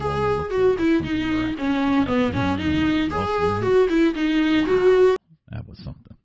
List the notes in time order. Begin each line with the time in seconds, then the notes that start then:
0.00 G#4
0.50 F#4
0.78 E4
1.03 D#4
1.58 C#4
2.06 B3
2.33 C#4
2.58 D#4
3.10 G#4
3.62 F#4
3.88 E4
4.14 D#4
4.66 F#4